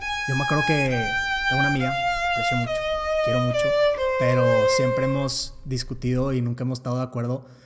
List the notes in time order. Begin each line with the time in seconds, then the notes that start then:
0.00 G#5
0.90 G5
1.79 F5
2.66 D#5
3.53 D5
3.97 C5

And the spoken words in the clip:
Yo me acuerdo que tengo una amiga que aprecio mucho, quiero mucho, pero siempre hemos discutido y nunca hemos estado de acuerdo.